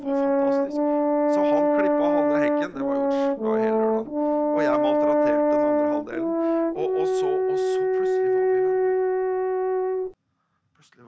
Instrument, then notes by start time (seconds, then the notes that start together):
horn
0.00 C#4
0.67 D4
2.73 C#4
3.37 A3
4.05 D4
6.11 E4
6.74 F#4